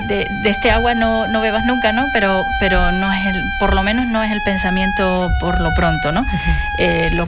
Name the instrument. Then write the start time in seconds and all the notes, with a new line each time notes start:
violin
0.00 G5
4.15 G#5
5.20 F#5
6.21 G#5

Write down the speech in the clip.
de, este agua no, no bebas nunca no pero pero no es el por lo menos no es el pensamiento por lo pronto no eh, lo